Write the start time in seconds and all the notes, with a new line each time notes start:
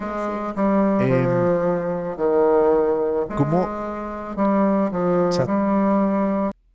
0.00 G#3
0.55 G3
1.08 F3
2.17 D#3
3.29 G#3
4.36 G3
4.91 F3
5.46 G3